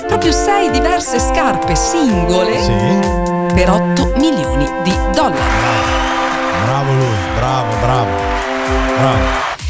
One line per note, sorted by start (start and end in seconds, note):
0.00 1.04 D4
0.00 1.02 F4
0.00 1.02 A4
0.00 1.03 F5
1.03 1.56 C4
1.03 2.06 E4
1.03 7.90 C5
1.03 2.06 G5
1.57 2.08 A#3
2.06 2.59 A3
2.06 4.10 F4
2.06 4.09 A5
2.59 3.10 G3
3.11 4.08 F3
4.08 7.39 C4
4.08 7.40 E4
4.08 7.40 G5
7.40 8.39 B3
7.40 8.42 D4
7.40 8.40 F5
7.91 9.42 G4
8.39 9.41 C4
8.39 9.42 C4
8.39 9.42 E5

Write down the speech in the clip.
Proprio sei diverse scarpe singole Sì. per 8 milioni di dollari. Bravo lui, bravo, bravo. Bravo.